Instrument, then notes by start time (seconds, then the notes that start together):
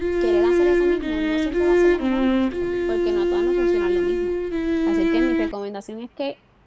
viola
0.00 F4
1.00 D#4
1.52 F4
1.99 C4
2.52 F4
4.51 E4